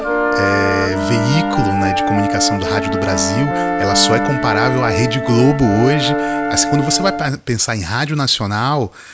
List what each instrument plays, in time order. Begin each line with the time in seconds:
0.00 bassoon A#3, clarinet D4, oboe F4, flute D5
0.47 bassoon A3
0.85 oboe A#4, flute E5
0.92 bassoon G3
1.32 flute F5
1.53 flute G5
1.76 bassoon D4, oboe A4
2.14 flute F5
2.60 bassoon A3, clarinet C#4, flute E5
3.02 bassoon G3
3.44 bassoon F3, clarinet D4, flute F5
3.88 bassoon G3
4.31 bassoon A3, flute E5
5.18 clarinet C#4
5.59 bassoon D3, clarinet D4, flute F5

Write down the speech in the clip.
é, veículo né, de comunicação do rádio do Brasil, ela só é comparável à Rede Globo hoje. Assim, quando você vai pensar em rádio nacional,